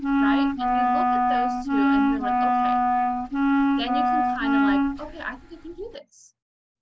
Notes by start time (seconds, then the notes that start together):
0.00 C#4
0.55 B3
1.64 C#4
2.18 B3
3.30 C#4
3.83 B3
4.39 C#4